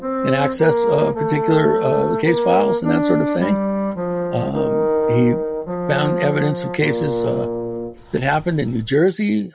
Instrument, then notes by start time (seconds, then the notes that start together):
bassoon
0.00 C4
0.58 A#3
1.14 A3
2.24 A#3
2.83 D4
3.39 G3
3.95 F3
4.52 D#3
5.66 F3
6.79 A#2